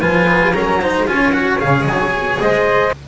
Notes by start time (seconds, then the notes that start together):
0.00 F3 F4 B4 G#5
0.52 F#3 C#4 A#4 A#5
0.82 D#4 C5
1.07 C#4 F4 C#5 G#5
1.32 F#4 F#5
1.58 C#3 G#4 F5
1.84 F#3 G#5
2.40 G#3 C5 D#5